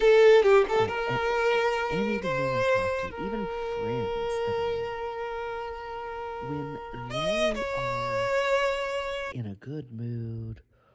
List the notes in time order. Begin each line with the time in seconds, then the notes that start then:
0.00 A4
0.42 G4
0.68 A4
0.88 A#4
2.22 C5
3.10 A#4
7.10 D#5
7.55 C#5